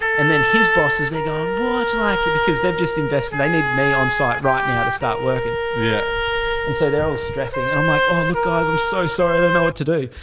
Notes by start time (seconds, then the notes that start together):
0.00 A4
1.13 A#4
3.31 G#4
4.42 G4
5.00 A#4
7.52 C5
8.34 A#4
9.18 C5